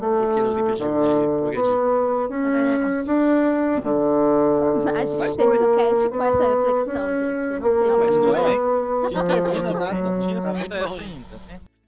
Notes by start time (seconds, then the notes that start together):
0.00 A3
0.78 D3
1.54 B3
2.29 C#4
3.06 D4
3.83 D3
5.37 A#3
6.10 B3
6.85 C#4
7.62 A#3
8.34 B3
9.13 F3
9.90 F#3